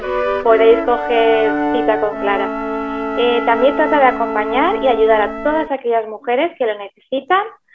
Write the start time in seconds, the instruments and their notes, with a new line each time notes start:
0.00 bassoon B3, clarinet F#4, oboe B4, flute D5
0.23 clarinet G4
0.43 bassoon C#4, clarinet F#4, oboe A4, flute E5
0.66 clarinet E4
0.84 bassoon D4, clarinet D4, flute F#5
1.29 bassoon D3
2.10 bassoon A3, clarinet C#4, flute E5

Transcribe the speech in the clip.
podéis coger cita con Clara. Eh, también trata de acompañar y ayudar a todas aquellas mujeres que lo necesitan